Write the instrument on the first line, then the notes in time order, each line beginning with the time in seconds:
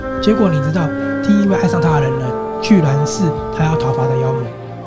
bassoon
0.00 C4
0.72 C#4
1.48 A#3
2.21 A3
3.69 A#3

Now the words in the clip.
结果你知道，第一位爱上他的人呢，居然是他要讨伐的妖魔，